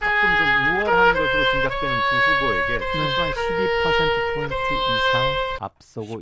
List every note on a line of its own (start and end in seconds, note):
0.01 0.85 G#4
0.86 1.14 A#4
1.14 1.69 C5
1.69 2.80 C#5
2.80 3.35 C5
3.35 4.48 A#4
4.50 5.59 C5